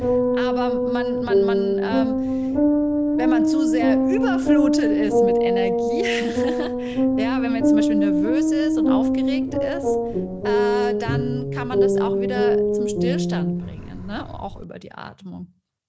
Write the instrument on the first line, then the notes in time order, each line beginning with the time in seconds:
tuba
0.00 B3
1.28 G3
1.90 C4
2.54 D4
3.17 D#4
3.80 C4
4.45 D4
5.10 A#3
6.35 B3
6.96 C4
7.60 D4
8.22 D#4
8.83 C4
9.52 C#4
9.83 A#3
10.13 F#3
10.42 G#3
11.07 C#3
11.72 G3
12.33 G#3
12.95 F3